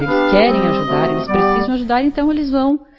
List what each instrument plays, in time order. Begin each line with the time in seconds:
0.00 bassoon B3, clarinet D4, oboe F5
0.06 saxophone G4
0.43 clarinet G3, bassoon C4, oboe D#5
0.85 bassoon C3, clarinet A3, saxophone F#4
1.26 bassoon G3, clarinet B3, saxophone G4, oboe D5